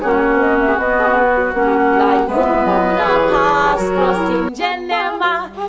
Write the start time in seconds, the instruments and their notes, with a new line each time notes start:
0.00 bassoon A#3, clarinet C#4, oboe F#4, flute C#5
0.38 flute D#5
0.59 flute E5
0.77 bassoon B3, clarinet B3, flute D#5
1.16 flute B4
1.53 bassoon A#3, clarinet C#4, flute F#5
2.25 bassoon G#3, clarinet B3, oboe B4, flute E5
2.64 bassoon F#3, flute D#5
3.02 bassoon E3, clarinet G#4, flute C#5
3.75 bassoon F#3, clarinet F#4, oboe A#4
4.14 clarinet E4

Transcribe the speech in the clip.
pum, La iuna pastro sin genema,